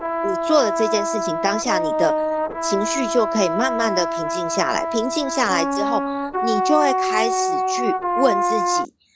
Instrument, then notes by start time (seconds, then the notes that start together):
trombone
0.00 E4
1.66 D#4
2.50 E4
5.48 C#4
6.33 F#4
8.01 F4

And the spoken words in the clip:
你做的这件事情，当下你的情绪就可以慢慢的平静下来。平静下来之后。你就会开始去问自己，